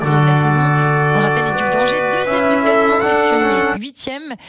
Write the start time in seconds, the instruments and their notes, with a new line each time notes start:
0.00 double bass D3, trombone F#4, clarinet A4, trumpet D5
1.52 double bass B3, clarinet B4
2.25 double bass C#4, trombone E4, trumpet E5
2.63 clarinet A4
3.00 trombone D4, double bass D4, trumpet F#5
3.42 trombone C#4